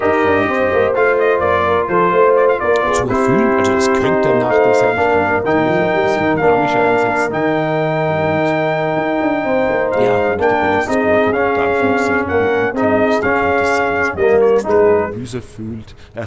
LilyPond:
<<
  \new Staff \with { instrumentName = "trumpet" } { \time 4/4 \tempo 4 = 127 dis''2 f''8 dis''8 d''4 | c''4 d''16 f''16 d''4 c''4.~ | c''4. f''2 g''8~ | g''4. f''2 g''8~ |
g''1~ | g''4 f''4 g''4 dis''4 | f''2 fis''4 dis''4 | f''2 dis''8 cis''8 b'4 | }
  \new Staff \with { instrumentName = "horn" } { \time 4/4 ais'4 c''2~ c''8 ais'8 | a'8 c''4 ais'8 gis'8 g'4.~ | g'4. c''4 ais'4.~ | ais'1~ |
ais'1 | c''2 ais'4 gis'4~ | gis'2 ais'4 gis'4~ | gis'2 ais'4 gis'4 | }
  \new Staff \with { instrumentName = "trombone" } { \time 4/4 g'2 f'2~ | f'2~ f'8 e'4.~ | e'8 dis'2 d'4 dis'8~ | dis'4. d'2 dis'8~ |
dis'1~ | dis'2 d'4 dis'4 | cis'2. dis'4 | cis'2 ais4 dis'4 | }
  \new Staff \with { instrumentName = "tuba" } { \time 4/4 dis'8 d'8 c'8 ais8 a4 ais4 | f8 a4 ais8 b8 c'4.~ | c'4 ais8 a4 ais4 dis8 | f8 g8 dis8 ais2 dis8~ |
dis2. dis'8 d'8 | c'8 ais8 gis4 ais4 c'4 | cis'4 c'4 ais4 c'4 | cis'2 g4 gis4 | }
>>